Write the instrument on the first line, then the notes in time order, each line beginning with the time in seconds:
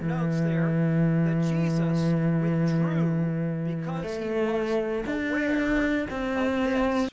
cello
0.00 E3
4.02 A3
5.05 D4
6.10 C4